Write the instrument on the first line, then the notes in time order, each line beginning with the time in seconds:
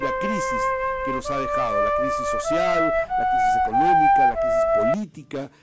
flute
0.00 C5
1.23 D5
2.43 E5
3.07 F#5
3.71 G5
4.34 E5